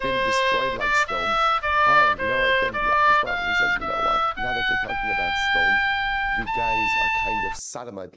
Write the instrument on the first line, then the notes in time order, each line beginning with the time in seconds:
oboe
0.00 C5
0.79 D5
1.07 E5
1.62 D5
2.18 C5
2.73 D5
3.25 F5
3.80 E5
4.36 F#5
4.87 G5
6.46 A5